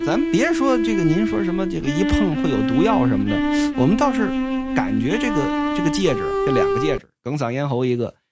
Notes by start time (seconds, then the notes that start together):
0.00 E4
1.85 D4
2.33 C4
3.26 D4
3.72 C4
5.09 D4
6.05 G4